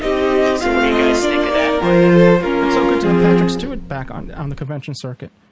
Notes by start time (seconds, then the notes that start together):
0.00 C4 D#4 G4 D#5
0.60 A3 C4 F4 F5
0.90 D#5
1.21 A#3 D4 D5
1.49 D#4 A#4
1.81 F3 F4 C5
2.13 A4
2.40 A#3 C#4 F4 A#4
3.02 F3 C4 G#4